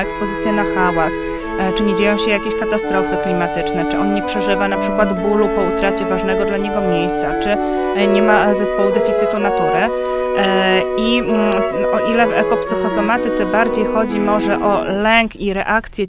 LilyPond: <<
  \new Staff \with { instrumentName = "flute" } { \time 4/4 \tempo 4 = 128 b'2. cis''4~ | cis''2 fis''2~ | fis''2 e''2~ | e''2 fis''2~ |
fis''4 e''4 dis''4 e''4 | fis''4 dis''2. | e''4 dis''4 cis''2 | b'2 gis'2 | }
  \new Staff \with { instrumentName = "violin" } { \time 4/4 gis'2. a'4~ | a'1~ | a'4 b'2 a'4~ | a'1~ |
a'8 b'8 cis''4 b'2 | cis''4 b'2. | cis''4 b'2 ais'4 | fis'2 e'2 | }
  \new Staff \with { instrumentName = "viola" } { \time 4/4 e'1~ | e'2 d'2~ | d'2. cis'4~ | cis'2 d'4. e'8 |
fis'2. gis'4 | fis'1~ | fis'2 gis'4 fis'8 e'8 | dis'4 b2. | }
  \new Staff \with { instrumentName = "bassoon" } { \time 4/4 e2. a4~ | a2 d2 | d'4 b4 g4 a4~ | a2 d2 |
d'4 ais4 b4 ais8 gis8 | ais4 b2. | ais4 b4 e4 fis4 | b,4 dis4 e2 | }
>>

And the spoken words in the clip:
ekspozycję na hałas, e, czy nie dzieją się jakieś katastrofy klimatyczne, czy on nie przeżywa na przykład bólu po utracie ważnego dla niego miejsca, czy nie ma zespołu deficytu natury. I mm, o ile w ekopsychosomatyce bardziej chodzi może o lęk i reakcje